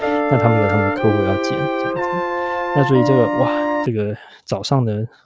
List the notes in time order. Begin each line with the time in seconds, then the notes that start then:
0.00 D4 A4 D5 F5
0.95 G4 C5 G5
1.01 E4
1.95 F4 A5
2.92 D4 D5 A#5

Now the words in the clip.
那他们有他们的客户要见，这样子。那所以这个哇，这个早上呢。